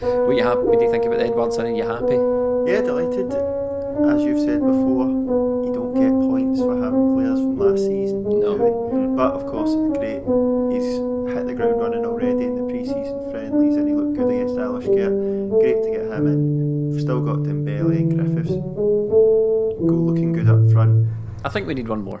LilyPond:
\new Staff \with { instrumentName = "tuba" } { \time 4/4 \tempo 4 = 91 b4 ais2 b4~ | b4 cis'4 d'4 c'4 | b4 c'4 b8 c'4 g8~ | g8 gis8 ais8 c'8 cis'8 dis'8 cis'8 b8~ |
b4. ais4 b4 cis'8~ | cis'8 d'4 b4 g4 a8~ | a8 d2~ d8 e4 | fis8 gis8 a4 e4 a,4 | }